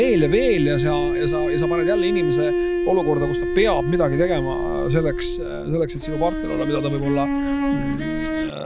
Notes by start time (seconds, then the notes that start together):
0.00 F4
6.02 D#4
7.04 C#4
7.99 D#4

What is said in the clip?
veel ja veel ja sa, ja sa, ja sa paned jälle inimese olukorda, kus ta peab midagi tegema selleks, selleks, et sinu partner olla, mida ta võib-olla mm,